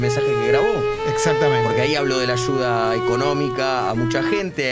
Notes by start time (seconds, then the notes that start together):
0.00 G#4
0.97 A4
1.98 F#4
3.94 E4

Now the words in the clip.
mensaje que grabó. Exactamente. Porque ahí habló de la ayuda económica a mucha gente,